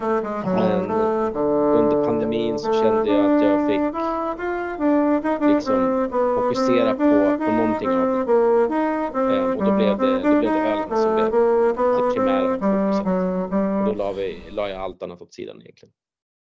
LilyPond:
\new Staff \with { instrumentName = "bassoon" } { \time 4/4 \tempo 4 = 138 a8 gis8 fis4 a4 d4~ | d2 a4 d'4~ | d'4 e'4 f'4 d'4 | dis'8 d'8 c'4 b4 c'4 |
d'4 dis'4 c'4 ais4 | dis'4 c'4 g4 c'8 d'8 | dis'4 a4 ais4 b4 | c'4 g4 fis4 g4 | }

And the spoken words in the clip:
Jaha. Men eh, under pandemin så kände jag att jag fick liksom fokusera på, på någonting av det. Ehm, och då blev det, då blev det ölen som blev Ja. det primära fokuset. Och då la, vi, la jag allt annat åt sidan egentligen.